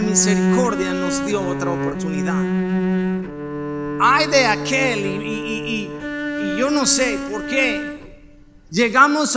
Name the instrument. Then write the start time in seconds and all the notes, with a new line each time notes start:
cello
0.00 F#3
0.66 C#4
1.30 C#3
1.93 F#3
3.26 D3
6.00 D4
6.68 C#4
7.31 D4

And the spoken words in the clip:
misericordia, nos dio otra oportunidad. Hay de aquel, y, yo no sé por qué, Llegamos